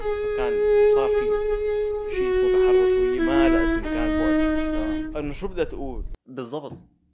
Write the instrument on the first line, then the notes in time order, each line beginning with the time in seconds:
viola
0.00 G#4
2.12 F#4
3.17 E4
3.83 D#4